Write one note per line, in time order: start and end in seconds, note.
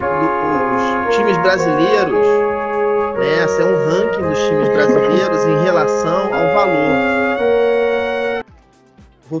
0.00 0.51 C#4
0.00 1.57 F4
0.00 1.05 G#4
0.00 3.16 C#5
0.52 1.05 C4
1.05 2.10 A#3
1.05 1.57 A#4
1.57 2.10 F#4
1.57 2.09 C5
2.10 3.15 G#3
2.10 3.15 G#4
2.10 4.18 C#5
3.15 4.20 F#3
3.15 4.20 A#4
3.15 6.32 D#5
4.18 6.32 G#3
4.18 7.38 G#4
4.18 6.29 C5
6.31 6.84 C#4
6.31 8.41 C#5
6.31 7.36 F5
6.84 7.37 C4
7.36 8.42 A#3
7.36 8.42 A#4
7.36 8.41 F#5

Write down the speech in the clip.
do, os times brasileiros, né? Esse é um ranking dos times brasileiros em relação ao valor. Vou